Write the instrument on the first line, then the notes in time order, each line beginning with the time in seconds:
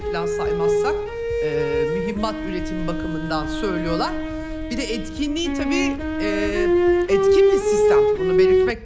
viola
0.00 G#4
1.06 A#4
2.17 D#4
5.43 C#4
5.98 D#4
6.53 F4
7.08 G4
7.60 G#4
8.17 F#4